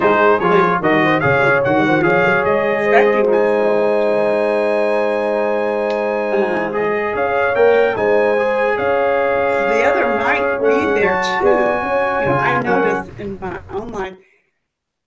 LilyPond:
<<
  \new Staff \with { instrumentName = "trumpet" } { \time 4/4 \tempo 4 = 147 c''4 cis''4 dis''4 f''4 | fis''4 f''4 dis''2 | gis''1~ | gis''1~ |
gis''8 dis''4 f''4 g''4 gis''8~ | gis''4. f''2~ f''8~ | f''2 fis''4 a''4 | gis''2. fis''4 | }
  \new Staff \with { instrumentName = "horn" } { \time 4/4 gis'2 ais'8 c''8 cis''4~ | cis''8 c''8 cis''2 c''4~ | c''1~ | c''1~ |
c''4. cis''2 c''8~ | c''4. cis''2~ cis''8~ | cis''1 | d''4 cis''4. b'8 ais'4 | }
  \new Staff \with { instrumentName = "trombone" } { \time 4/4 dis'4 f'4 fis'4 gis'4 | fis'4 gis'2. | dis'1~ | dis'1~ |
dis'8 gis'2 ais'4 dis'8~ | dis'8 gis'2.~ gis'8~ | gis'2 cis'4 fis'4~ | fis'2 f'4 cis'4 | }
  \new Staff \with { instrumentName = "tuba" } { \time 4/4 gis4 f4 dis4 cis4 | dis4 f8 fis8 gis2~ | gis1~ | gis1~ |
gis4. cis'4 ais4 gis8~ | gis4. cis'2~ cis'8~ | cis'2 a8 gis8 fis4 | b4 cis'4 cis4 fis4 | }
>>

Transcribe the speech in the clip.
know, when when when when we're expecting result or um, yeah. The other might be there too. You know, I notice in my own life,